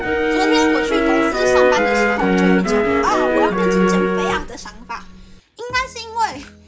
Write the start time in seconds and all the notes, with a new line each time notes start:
0.00 D#4 A#4 F#5
0.88 C#4 E4 E5
1.30 B3 F#4 B4 D#5
1.75 G#3 G#4 F5
2.17 F#3 C#4 A#4 F#5
2.63 G#3 B3 G#4 E5
2.84 A#3 C#4
3.07 B3 D#4 F#4 D#5
3.30 E4 G#4
3.49 F#3 F#4 A#4 C#5